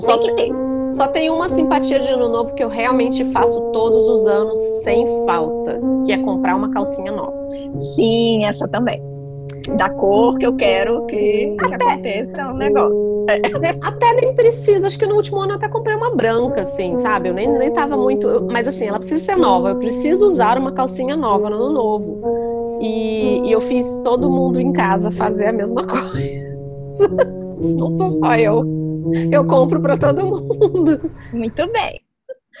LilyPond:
\new Staff \with { instrumentName = "tuba" } { \time 4/4 \tempo 4 = 62 ais8 c'8 cis'8 c'8 cis'4 c'8 ais8 | a4 ais4 c'4 cis'4 | cis2 cis'8 c'8 ais8 gis8 | fis4 gis4 cis2~ |
cis4 cis'8 b8 ais8 gis8 fis4 | b4 fis4 gis4 ais4 | b4 f4 fis4 cis4 | fis8 e8 dis4 e4 cis4 | }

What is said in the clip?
só Tem que ter. Só tem uma simpatia de ano novo que eu realmente faço todos os anos sem falta, que é comprar uma calcinha nova. Sim, essa também. Da cor que eu quero que, que aconteça um negócio. Até nem preciso, acho que no último ano eu até comprei uma branca, assim, sabe? Eu nem, nem tava muito. eu- Mas assim, ela precisa ser nova. Eu preciso usar uma calcinha nova no ano novo. E, e eu fiz todo mundo em casa fazer a mesma coisa. Não sou só eu. Eu compro pra todo mundo. Muito bem.